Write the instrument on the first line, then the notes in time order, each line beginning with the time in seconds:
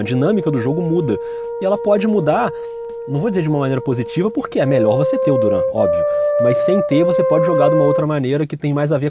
horn
0.00 A#4
4.62 C5
5.76 D5
6.90 C5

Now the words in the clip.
A dinâmica do jogo muda. E ela pode mudar, não vou dizer de uma maneira positiva, porque é melhor você ter o Duran, óbvio. Mas sem ter, você pode jogar de uma outra maneira que tem mais a ver